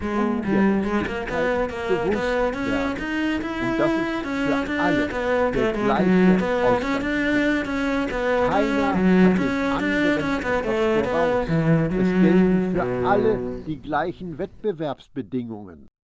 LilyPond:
\new Staff \with { instrumentName = "cello" } { \time 4/4 \tempo 4 = 141 gis4 g4 gis8 ais8 b4 | ais4 b4 cis'4 dis'4 | e'2 cis'4 d'4 | b4 a8 gis8 fis4 b4 |
cis'8 d'4. cis'4 b4 | cis'4 fis4 cis'4 d'4 | cis'8 b8 a4 b4 e4 | fis2 b,2 | }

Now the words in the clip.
Ungerechtigkeit bewusst werden. Und das ist für alle der gleiche Ausgangspunkt. Keiner hat dem anderen etwas voraus. Es gelten für alle die gleichen Wettbewerbsbedingungen.